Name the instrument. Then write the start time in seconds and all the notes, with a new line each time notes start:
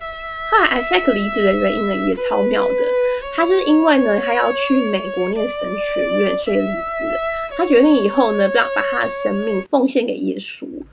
violin
0.00 E5
2.16 B4
3.20 C#5
5.35 D5
6.46 E5
7.50 C#5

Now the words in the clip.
后来 Isaac 离职的原因呢，也超妙的。他是因为呢，他要去美国念神学院，所以离职了。他决定以后呢，不要把他的生命奉献给耶稣，